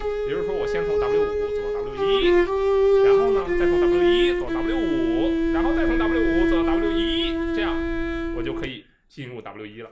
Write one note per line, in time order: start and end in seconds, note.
0.00 1.97 G#4
1.97 2.22 G4
2.22 2.46 F4
2.46 3.45 G4
3.46 4.45 F4
4.47 8.68 E4